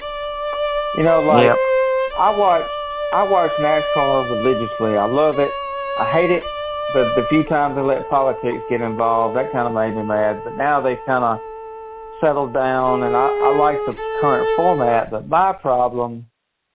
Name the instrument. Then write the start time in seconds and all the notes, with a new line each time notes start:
violin
0.00 D5
1.05 C5
2.10 D5
5.32 C#5
6.41 D5
7.45 A4
12.85 G#4
13.96 A4